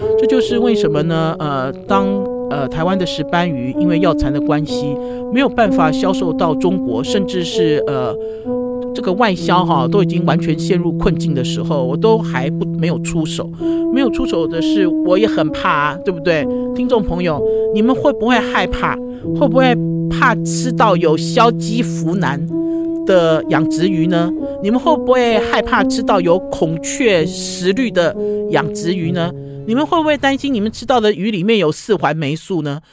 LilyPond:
\new Staff \with { instrumentName = "tuba" } { \time 4/4 \tempo 4 = 64 a8 gis8 fis4 b4 cis'4 | d'4 b4 c'4. b8 | a4 b4 e2~ | e2~ e8 e'4 dis'8~ |
dis'8 cis'4 b4 a4 b8~ | b8 e2.~ e8 | e'4 dis'4 cis'8 b8 ais8 c'8 | cis'4 fis4 gis4 cis4 | }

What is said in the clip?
这就是为什么呢？呃，当呃台湾的石斑鱼因为药残的关系没有办法销售到中国，甚至是呃。这个外销哈都已经完全陷入困境的时候，我都还不没有出手，没有出手的是我也很怕啊，对不对？听众朋友，你们会不会害怕？会不会怕吃到有消基呋喃的养殖鱼呢？你们会不会害怕吃到有孔雀石绿的养殖鱼呢？你们会不会担心你们吃到的鱼里面有四环霉素呢？